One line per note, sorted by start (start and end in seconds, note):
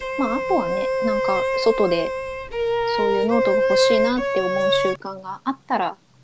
0.00 2.48 C5
2.51 3.29 A#4
3.29 4.12 C5
4.17 4.95 C#5